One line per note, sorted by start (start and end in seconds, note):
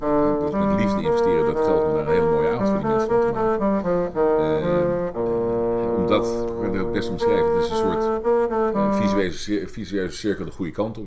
0.00 0.51 D3
0.51 1.03 G3
1.03 1.52 A#3
1.52 2.03 D#3
2.05 2.56 A#3
2.58 2.81 G3
2.81 3.07 A3
3.07 3.33 A#3
3.33 3.59 A3
3.59 3.83 G3
3.83 4.08 F3
4.14 4.60 D#3
4.60 5.12 F3
5.13 7.18 A#2
7.19 7.68 A#3
7.68 8.20 A3
8.23 8.48 A#3
8.49 8.72 A3
8.72 9.23 G3